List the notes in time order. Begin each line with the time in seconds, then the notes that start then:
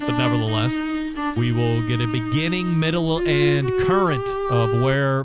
0.00 D4
0.47 D#4
1.15 D4
1.35 D#4
3.16 F4
3.61 F#4
4.07 G4